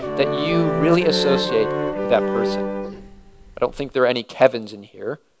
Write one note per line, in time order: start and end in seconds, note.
0.00 0.51 D3
0.00 0.99 A3
0.00 0.47 F#4
0.00 0.98 D5
0.47 0.98 E3
0.47 0.95 G4
0.98 1.44 F#3
0.98 2.92 D4
0.98 1.47 A4
0.98 1.94 C5
1.44 1.92 D3
1.44 1.95 F#4
1.94 2.92 G3
1.94 2.92 G4
1.94 2.90 B4